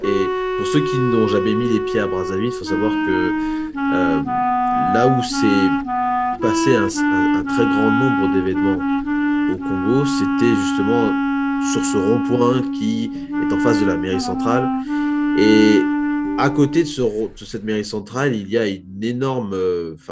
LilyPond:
\new Staff \with { instrumentName = "clarinet" } { \time 4/4 \tempo 4 = 113 fis'1~ | fis'4 dis'2 cis'4 | b2 cis'4 b4 | e'4 d'4 cis'2 |
d'8 cis'8 d'4 cis'2~ | cis'1~ | cis'4 d'4. c'16 b16 c'4 | d'1 | }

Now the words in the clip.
Et pour ceux qui n'ont jamais mis les pieds à Brazzaville, il faut savoir que euh, là où s'est passé un, très grand nombre d'événements au Congo, c'était justement sur ce rond-point qui est en face de la mairie centrale. Et à côté de, ce, de cette mairie centrale, il y a euh,